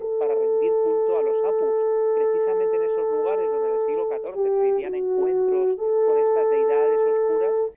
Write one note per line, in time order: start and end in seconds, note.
0.00 4.34 A4
4.34 4.82 G4
4.83 5.77 F#4
5.77 7.71 A4